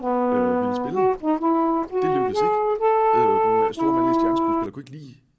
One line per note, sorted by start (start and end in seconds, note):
0.00 0.92 B3
0.92 1.15 F#4
1.20 1.38 D#4
1.38 1.85 E4
1.89 2.31 F#4
2.31 2.78 G#4
2.78 3.71 A4
3.74 4.66 E4